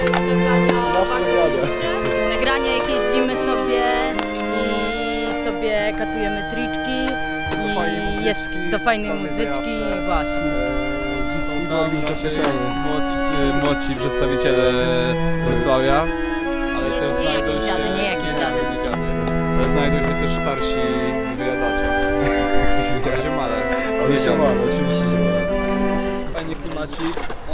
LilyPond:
<<
  \new Staff \with { instrumentName = "violin" } { \time 4/4 \tempo 4 = 73 c''4 d''4 dis''4 d''4 | dis''4 f''2 g''4~ | g''2. f''4~ | f''2. fis''4~ |
fis''4 dis''4 gis''2~ | gis''4 fis''2 e''4~ | e''2 g''4 f''4 | e''2 d''2 | }
  \new Staff \with { instrumentName = "violin" } { \time 4/4 a'4 ais'4 c''4 ais'8 gis'8 | g'4 c''4 ais'2~ | ais'1~ | ais'2. cis''4~ |
cis''4 b'2. | cis''2 b'4 gis'4~ | gis'4 a'4 g'2~ | g'4 a'2 g'4 | }
  \new Staff \with { instrumentName = "viola" } { \time 4/4 f'1 | dis'2 d'4 dis'4~ | dis'2. d'4~ | d'2. cis'4~ |
cis'4 fis'4 e'2~ | e'2 dis'4 b4~ | b4 c'4 d'2 | c'2. b4 | }
  \new Staff \with { instrumentName = "cello" } { \time 4/4 f4 ais4 a4 ais8 b8 | c'8 ais8 gis4 ais4 dis4~ | dis2. ais4~ | ais1~ |
ais4 b4 e4 e'8 dis'8 | cis'8 b8 a4 b4 e4~ | e4 a4 b2 | c'8 b8 a8 g8 f4 g4 | }
>>